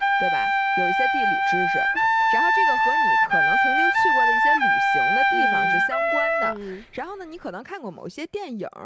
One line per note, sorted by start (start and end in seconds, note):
0.00 1.95 G5
1.95 3.27 A5
3.29 3.94 G5
3.94 4.59 A5
4.59 5.90 G5
5.90 6.56 E5